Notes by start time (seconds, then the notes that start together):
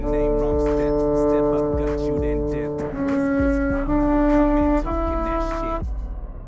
0.00 D3
2.91 C#4
3.86 D4
4.83 E4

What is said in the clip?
name wrong step. Step up, gut you, then dip. This bitch boss. Come in talking that shit.